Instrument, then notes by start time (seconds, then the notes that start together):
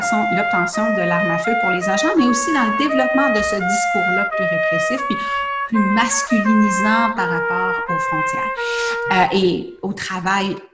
trumpet
0.00 F5
0.73 D#5
1.43 F5
1.80 D#5
2.17 C#5
2.87 D#5
3.59 F5
4.30 D#5
4.97 C#5
5.74 C5
6.08 C#5
6.29 D#5
6.44 C5
7.16 A#4
7.87 C5
8.56 A#4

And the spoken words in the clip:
l'obtention de l'arme à feu pour les agents, mais aussi dans le développement de ce discours-là plus répressif. Puis plus masculinisant par rapport aux frontières euh, et au travail